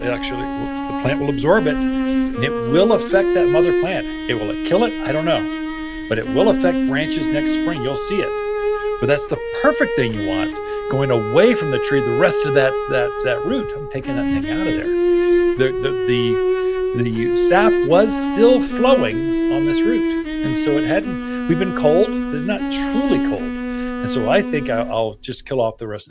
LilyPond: \new Staff \with { instrumentName = "viola" } { \time 4/4 \tempo 4 = 77 cis'2 c'4 ais4 | f'4 dis'2. | c'4 dis'4 gis'2 | ais'4 dis'8 gis'2~ gis'8~ |
gis'2 cis'8 dis'8 f'4 | fis'2 f'4 cis'4 | b8 e'4. dis'4 b4~ | b4 cis'4 b2 | }